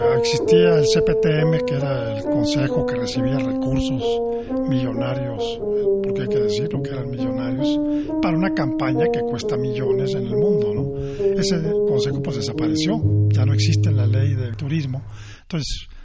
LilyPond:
\new Staff \with { instrumentName = "tuba" } { \time 4/4 \tempo 4 = 134 ais4 a2 b4 | cis'4 d'4 b4 c'4~ | c'4 ais4 c'4 cis'4 | ais8 gis8 g4 gis4 cis4 |
c'4 d'4 dis'2 | ais4 gis4 g4 gis4 | cis4 g4 gis4 cis4 | dis4 gis,2. | }